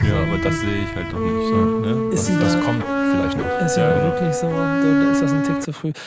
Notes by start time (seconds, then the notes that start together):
0.01 E4
1.14 A3
2.24 D4
2.82 C#4
3.41 B3
4.50 C#4